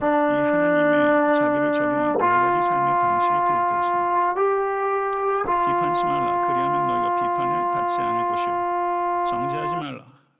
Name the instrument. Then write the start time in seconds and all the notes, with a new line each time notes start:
trombone
0.00 D4
2.20 F4
4.35 G4
5.46 F4